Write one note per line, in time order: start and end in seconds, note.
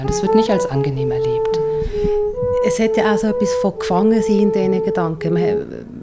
0.02 0.25 G#4
0.25 0.46 A4
0.46 0.70 B4
0.71 0.94 G#4
0.96 1.89 A4
1.89 2.33 G#4
2.33 2.79 B4
2.79 3.25 A4
3.25 3.72 B4
3.74 5.15 A4
5.17 5.63 G#4